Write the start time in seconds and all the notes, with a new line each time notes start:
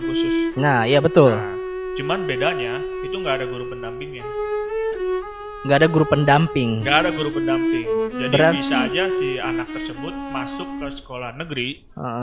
0.00 E4
0.53 F#4
4.19 G#4
4.70 A4
4.95 F#4
5.21 G#4
6.81 D#4
7.32 E4
7.84 A3
8.10 B3
8.36 C#4
8.86 F#4
9.42 E4
9.67 D#4
9.94 C#4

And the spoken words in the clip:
khusus. Nah iya betul. Nah, cuman bedanya itu nggak ada guru pendampingnya. Nggak ada guru pendamping. Nggak ada guru pendamping. Jadi Berarti- bisa aja si anak tersebut masuk ke sekolah negeri Heeh.